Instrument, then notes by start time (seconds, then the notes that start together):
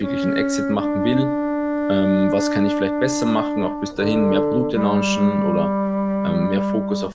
bassoon
0.00 C#4
0.77 D4
3.96 D3
4.74 G3